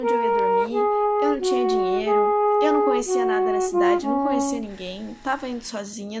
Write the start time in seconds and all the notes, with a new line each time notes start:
0.00 A#4
0.69 G#4
1.37 F#4
2.02 G#4
3.03 F#4
3.69 F4
3.99 C#4